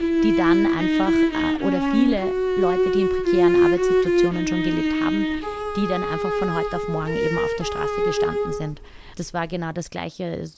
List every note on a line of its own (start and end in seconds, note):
0.00 0.78 E4
0.78 1.05 D#4
1.05 1.31 E4
1.31 1.58 D#4
1.60 2.14 C#4
2.18 3.24 F#4
3.24 3.77 F4
3.77 4.04 F#4
4.04 4.31 F4
4.31 5.40 D#4
5.42 7.06 G#4
7.06 7.60 A#4
7.60 8.69 G#4